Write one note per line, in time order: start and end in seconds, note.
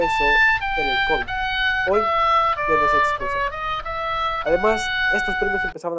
0.00 0.60 A5
0.60 1.24 G5
1.26 1.90 F#5
1.92 2.56 E5
2.56 3.19 D5
3.19 3.50 C#5
3.50 3.82 D#5
3.84 4.45 E5
4.45 5.72 F#5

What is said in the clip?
eso era el COVID. Hoy ya no es excusa. Además, estos premios empezaban